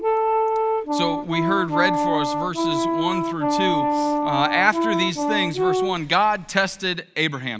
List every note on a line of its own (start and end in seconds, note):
0.00 0.83 A4
0.83 1.25 D4
1.26 1.67 E4
1.67 2.50 D4
2.51 3.34 E4
3.36 4.70 D4
4.70 5.11 E4
5.13 5.53 D4
5.53 5.95 F#4